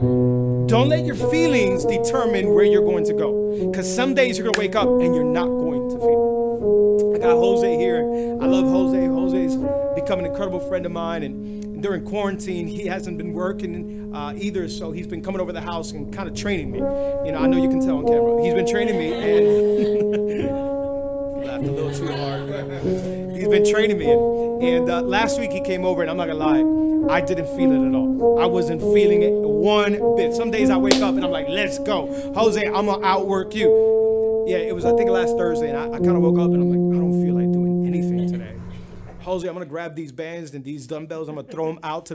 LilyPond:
\new Staff \with { instrumentName = "tuba" } { \time 4/4 \tempo 4 = 50 b,4 b8 ais8 gis4 fis4 | b4 ais8 gis8 ais4 c'4 | cis'4 gis2.~ | gis2 cis'8 c'8 ais4 |
gis4 cis'4 cis4 fis8 gis8 | ais8 b8 cis'4 dis'8 cis'8 c'8 ais8 | gis4 ais8 c'8 cis'4 gis4 | a4 ais4 f2 | }